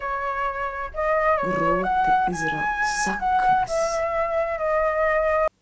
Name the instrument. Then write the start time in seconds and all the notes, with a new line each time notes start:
flute
0.00 C#5
0.93 D#5
1.37 C#5
1.83 F#5
2.32 G#5
3.19 F#5
3.67 E5
4.58 D#5